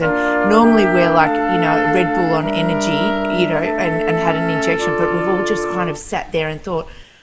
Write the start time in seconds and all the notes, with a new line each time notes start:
0.00 A#3 D4 F4 D5
0.60 G4 E5
1.20 A3 A4 F5
2.39 G3 A#4 E5
3.61 A3 A4
4.18 C#4
4.77 D3 F4 D5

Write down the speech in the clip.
And normally we're like, you know, Red Bull on energy, you know, and, and had an injection, but we've all just kind of sat there and thought,